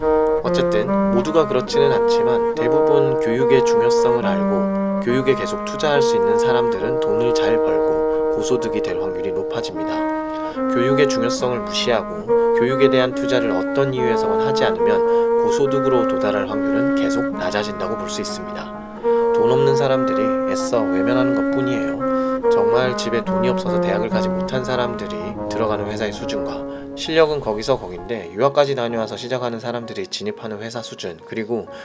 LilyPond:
\new Staff \with { instrumentName = "bassoon" } { \time 4/4 \tempo 4 = 71 dis8 f8 g8 gis8 ais4 dis4 | ais4 g4 gis4 ais4 | dis2.~ dis8 dis'8~ | dis'8 c'4 gis4 ais8 c'8 cis'8~ |
cis'8 a4 ais4 c'4 cis'8~ | cis'8 gis2 ais4 c'8~ | c'8 cis'4. c'8 ais8 gis8 fis8 | f8 fis8 gis4 gis,4 cis4 | }